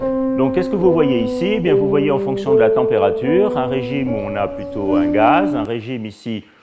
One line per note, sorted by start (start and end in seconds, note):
0.00 0.81 C4
0.82 1.63 B3
1.65 2.45 G3
2.45 3.23 A3
3.23 4.04 B3
4.05 4.86 C#4
4.86 5.65 D4